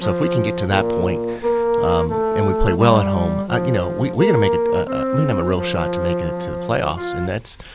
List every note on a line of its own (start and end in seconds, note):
0.00 0.68 F3
0.68 1.37 A#2
1.41 2.08 A#3
2.08 2.77 A3
2.77 3.47 G3
3.47 4.17 F3
4.17 4.85 A#3
4.85 5.55 C4
5.56 6.95 F3
6.95 7.29 F4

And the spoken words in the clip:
So if we can get to that point, um, and we play well at home, uh, you know, we, we're going to make it. Uh, uh, we're to have a real shot to making it to the playoffs, and that's